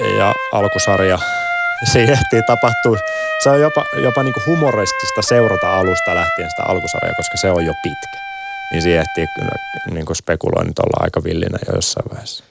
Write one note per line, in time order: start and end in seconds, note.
0.00 0.56 C5
0.59 1.18 D#5
1.19 1.77 F5
1.77 2.32 G5
2.32 2.90 F5
2.93 3.50 D#5
3.50 4.65 D5
4.65 5.24 C5
5.26 5.83 D5
5.83 6.38 E5
6.38 7.54 F5
7.56 9.89 G5